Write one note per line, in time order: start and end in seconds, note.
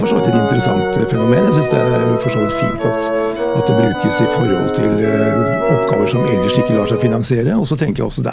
0.00 0.28 A#3
0.00 0.57 C#4
0.00 0.30 F#4
0.00 1.13 F#5
0.30 0.56 G#3
0.30 0.57 G#4
0.56 1.12 F#3
0.56 2.24 F#4
0.56 1.12 A#4
1.13 1.67 B3
1.13 2.79 B4
1.13 2.22 D#5
1.67 2.23 A3
2.22 2.78 G#3
2.22 3.62 E4
2.22 2.78 E5
2.78 3.34 A3
2.78 3.33 A4
2.78 3.33 C#5
3.33 3.91 A#3
3.33 3.89 C#5
3.33 5.02 F#5
3.62 3.89 C#4
3.89 4.44 B3
3.89 4.45 D4
3.89 4.18 B4
4.18 4.45 A4
4.44 4.99 C4
4.44 5.02 D#4
4.44 5.56 G#4
5.02 6.12 C#4
5.02 5.59 C#4
5.02 6.12 E5
5.56 6.13 A#3
5.56 6.67 F#4
6.12 7.23 B3
6.12 6.69 B3
6.12 7.23 D#5
6.68 7.25 G#3
6.68 7.24 G#4